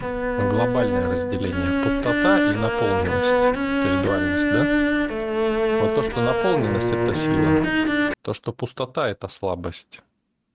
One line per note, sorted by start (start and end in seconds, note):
0.01 1.52 B3
1.52 2.03 C#4
2.05 2.54 D4
2.54 3.05 A#3
3.07 3.54 B3
3.54 4.05 C#4
4.07 5.09 D4
5.09 6.10 A3
6.11 6.61 A#3
6.61 7.12 A#2
7.13 7.64 D#3
7.64 7.87 D#4
7.87 8.12 D4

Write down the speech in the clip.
глобальное разделение. Пустота и наполненность. То есть дуальность, да? Вот то, что наполненность– это сила. То, что пустота– это слабость